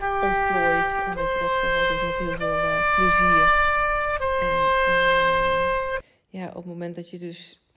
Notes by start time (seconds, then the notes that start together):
0.00 G4
1.16 C5
2.39 D5
4.19 C5